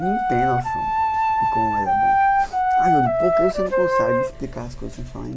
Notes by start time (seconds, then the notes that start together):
0.00 F#5
0.63 A5
1.85 G5
2.50 F#5
3.06 E5
3.53 D5
3.70 C5